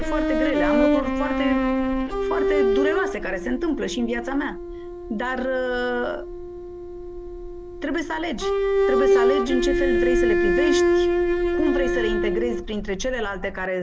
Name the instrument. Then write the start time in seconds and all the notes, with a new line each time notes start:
viola
0.00 D#4
0.53 D4
1.02 C4
2.10 G4
3.15 F4
8.41 G4
9.47 F4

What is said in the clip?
foarte grele, am lucruri foarte foarte dureroase care se întâmplă și în viața mea. Dar uh, trebuie să alegi. trebuie să alegi în ce fel vrei să le privești, cum vrei să le integrezi printre celelalte care